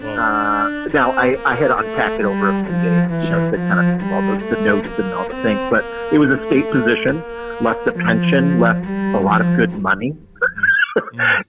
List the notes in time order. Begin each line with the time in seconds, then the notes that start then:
0.00 D4
0.92 C4
1.34 A#3
1.78 A3
2.20 G3
2.68 F3
3.09 E3
3.55 F3
4.01 G3
4.40 A3
4.86 A#3
5.31 C4
5.76 A#3
6.19 A3
7.10 A#3
7.95 F3
8.85 G3
9.26 F3